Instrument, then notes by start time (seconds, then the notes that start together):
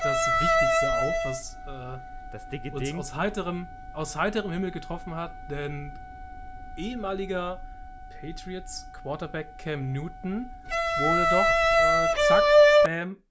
violin
0.00 E5
1.42 F#5
10.71 E5
12.16 D5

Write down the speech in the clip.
das Wichtigste auf, was äh, Das dicke uns Ding. aus heiterem, aus heiterem Himmel getroffen hat, denn ehemaliger Patriots Quarterback Cam Newton wurde doch äh, zack, bam,